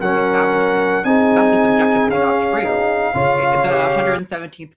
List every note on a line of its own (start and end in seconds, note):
0.00 1.04 F#3
0.00 1.04 C#4
0.00 1.05 A#4
0.00 1.04 F#5
1.04 2.08 C4
1.04 2.09 D#4
1.04 3.13 G#4
1.04 2.09 G#5
2.08 3.14 C#4
2.08 2.63 C#4
2.08 4.19 F5
2.63 3.13 D#4
3.13 4.19 C#3
3.13 3.66 F4
3.13 4.18 C#5
3.70 4.19 G4